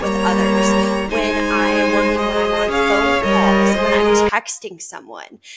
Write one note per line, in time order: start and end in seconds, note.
0.00 1.09 G3
0.00 1.07 A#3
0.00 1.07 C#5
0.00 1.09 A#5
1.09 2.67 G#3
1.09 2.15 D#4
1.09 2.69 C5
1.09 2.17 G#5
2.15 3.21 G#4
2.15 2.70 D#5
2.67 3.21 C#4
2.67 3.73 C#5
2.67 3.22 F5
3.21 3.77 G3
3.21 3.75 A#4
3.21 4.29 D#5
3.73 4.29 G#3
3.73 4.29 G#4
3.73 4.00 C5
4.05 4.29 A#4